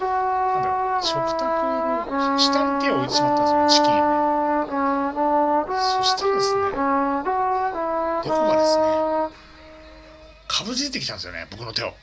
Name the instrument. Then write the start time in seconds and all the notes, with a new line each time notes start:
trombone
0.00 F#4
1.03 E4
2.07 C#4
3.11 D4
4.67 C#4
5.14 D4
5.67 F#4
6.21 G4
6.74 C#4
7.24 F#4
7.73 E4
8.28 D#4